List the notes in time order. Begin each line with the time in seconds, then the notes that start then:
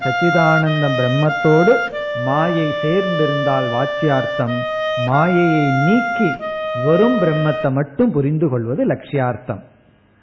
0.00 F5
0.64 D#5
1.27 F5
1.91 D5
4.46 D#5
5.10 F5
6.39 D#5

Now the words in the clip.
சச்சிதானந்தம் பிரம்மத்தோடு மாயை சேர்ந்திருந்தால் வாச்சியார்த்தம். மாயையை நீக்கி வெறும் பிரம்மத்தை மட்டும் புரிந்து கொள்வது லட்சியார்த்தம்.